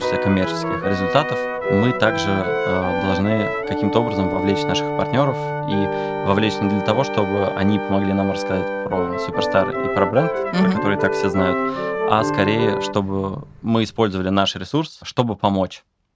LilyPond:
<<
  \new Staff \with { instrumentName = "trumpet" } { \time 4/4 \tempo 4 = 148 b'4. cis''8 dis''2 | e''4 g''4 fis''4 g''4 | e''4 fis''2.~ | fis''2 g''2~ |
g''1~ | g''2 fis''8 e''8 d''4 | e''4 g''8 fis''16 e''16 d''8 c''8 b'4 | e''4 d''4 c''4 b'4 | }
  \new Staff \with { instrumentName = "horn" } { \time 4/4 fis'4 gis'8 ais'8 b'2~ | b'2 c''4 b'4 | a'1~ | a'2 ais'2~ |
ais'1 | b'2 a'4. g'8~ | g'4 c''4 d''8 fis'8 g'4~ | g'4 a'4 g'8 fis'8 g'4 | }
  \new Staff \with { instrumentName = "trombone" } { \time 4/4 dis'4 e'4 fis'2 | b4 e'2 d'4 | e'4 d'2.~ | d'1~ |
d'1~ | d'2 c'4 d'4 | c'8 d'8 e'4 a8 d'4. | c'4. a8 d'2 | }
  \new Staff \with { instrumentName = "tuba" } { \time 4/4 b4 e4 b2 | g8 fis8 e4 a4 b4 | cis'4 d'2 d4~ | d2 g2~ |
g1~ | g2 a4 b4 | c'8 b8 a8 g8 fis8 d8 a4 | c'4 fis4 d4 g4 | }
>>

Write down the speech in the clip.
числе коммерческих результатов, мы также э, должны каким-то образом вовлечь наших партнеров и вовлечь не для того, чтобы они помогли нам рассказать про Суперстар и про бренд, угу. про который так все знают, а скорее, чтобы мы использовали наш ресурс, чтобы помочь